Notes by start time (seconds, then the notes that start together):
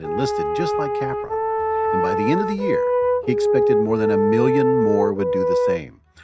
0.02 G#4
1.28 A4
2.58 B4
3.23 G#4
3.86 A4
5.15 B4